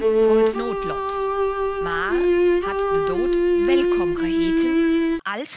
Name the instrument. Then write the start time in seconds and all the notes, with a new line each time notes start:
viola
0.00 A3
0.53 G4
2.09 F4
2.61 G4
3.14 F4
4.17 E4